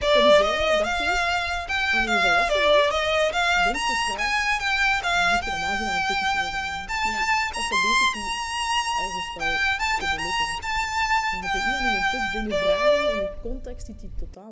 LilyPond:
\new Staff \with { instrumentName = "violin" } { \time 4/4 \tempo 4 = 144 d''4 dis''4 f''2 | g''4 f''4 d''4 dis''4 | f''4 ais''4 gis''4 g''4 | f''4 g''2.~ |
g''8 a''4. ais''8 c'''4 ais''8~ | ais''2~ ais''8 g''4 a''8 | g''8 ais''4 a''2 g''8~ | g''2 d''2 | }